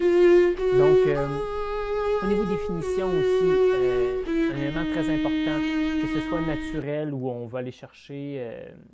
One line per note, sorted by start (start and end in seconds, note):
0.00 0.55 F4
0.58 1.14 F#4
1.15 2.82 G#4
2.82 4.23 F#4
4.26 4.54 E4
4.55 6.81 D#4